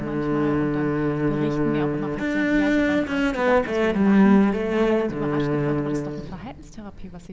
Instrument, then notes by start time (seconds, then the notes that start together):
cello
0.00 D3
2.19 D4
3.07 C#4
3.34 B3
3.66 A3
3.94 G3
4.53 A3
5.09 D3